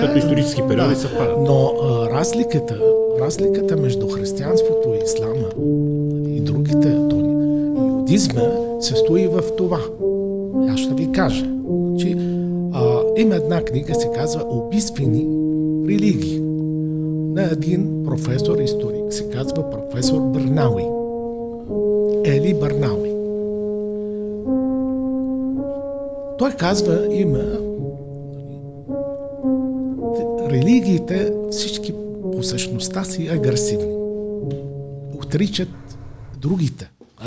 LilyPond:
\new Staff \with { instrumentName = "tuba" } { \time 4/4 \tempo 4 = 54 d'8 c'8 ais4. a8 g4 | a4 d4 d'4 c'8 ais8 | a4 g8 c'4 f4 a8~ | a8 ais4 dis2~ dis8~ |
dis8 gis4 cis'8 c'8 ais4 gis8~ | gis2 c'4 cis'4 | gis4 cis4 cis'8 c'8 ais4 | gis4 fis4 gis4 cis4 | }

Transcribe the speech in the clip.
Като исторически периоди да, съвпадат. Но а, разликата, разликата между християнството и ислама нали, и другите, то, и юдизма се стои в това. Аз ще ви кажа. Значи, а, има една книга, се казва Убийствени религии. На един професор, историк, се казва професор Бърнауи. Ели Бърнауи. Той казва, има нали, религиите, всички по същността си агресивни. Отричат другите.